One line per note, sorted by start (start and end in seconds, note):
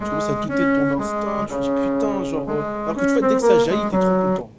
0.00 0.48 G#3
0.48 0.97 C#4
0.98 1.47 G#3
1.49 2.46 C#3
2.46 2.95 G#3
2.95 3.20 C#4
3.20 3.41 C4
3.41 3.65 A#3
3.69 3.91 G#3
3.91 4.40 F#3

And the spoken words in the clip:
Tu commences à douter de ton instinct, tu dis putain, genre. euh, Alors que tu vois, dès que ça jaillit, t'es trop content.